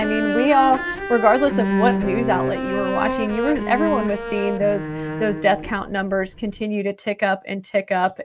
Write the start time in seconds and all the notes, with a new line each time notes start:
0.00 D4
0.48 D#4
0.76 F4
0.97 G4
1.51 G3
2.03 C3
2.53 C4
3.29 A#3
3.58 G#3
4.09 A#3
4.60 D#3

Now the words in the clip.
I mean, we all, regardless of what news outlet you were watching, you were everyone was seeing those those death count numbers continue to tick up and tick up.